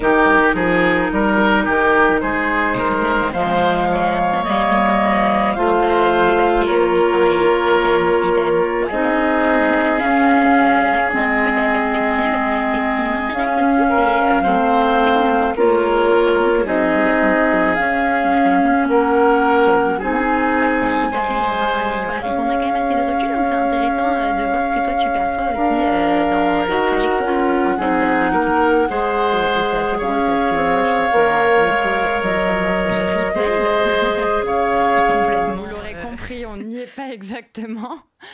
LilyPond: <<
  \new Staff \with { instrumentName = "flute" } { \time 4/4 \tempo 4 = 54 ais'2 c''4 f''4 | dis''4 f''4 cis''2 | dis''4 f''4 dis''2 | f''2 cis''4 dis''4 |
f''4 fis''4 gis''2 | f''1 | fis''2. f''4~ | f''4 dis''2 f''4 | }
  \new Staff \with { instrumentName = "oboe" } { \time 4/4 g'8 gis'8 ais'8 g'8 gis'8 ais'8 c''8 cis''8~ | cis''4 c''4 ais'2 | gis'1~ | gis'8 ais'8 c''4 ais'4 gis'4~ |
gis'4 ais'4 gis'4 c''4 | cis''2. ais'4~ | ais'4 gis'8 ais'8 c''4 cis''4~ | cis''2 c''4 cis''4 | }
  \new Staff \with { instrumentName = "clarinet" } { \time 4/4 dis'2. gis4 | ais4 f'2. | dis'4 cis'4 c'2 | cis'4 c'4 f'4 dis'4 |
cis'2 dis'4 gis'4~ | gis'1 | fis'8 f'8 dis'4 gis'2 | ais'2 gis'2 | }
  \new Staff \with { instrumentName = "bassoon" } { \time 4/4 dis8 f8 g8 dis8 gis4 f4 | g4 a4 ais2 | c'4 cis'4 gis2 | cis'4 a4 ais4 c'4 |
cis'4 ais4 c'4 gis4 | cis'2. d'4 | dis'8 cis'8 c'8 ais8 gis4 cis'8 c'8 | ais8 gis8 fis4 gis4 cis4 | }
>>